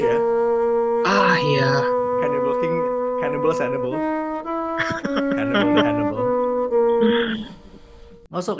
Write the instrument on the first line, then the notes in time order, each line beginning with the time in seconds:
bassoon
0.00 A#3
1.08 B3
3.89 D#4
4.44 E4
5.02 C#4
5.58 D4
6.14 B3
6.69 A#3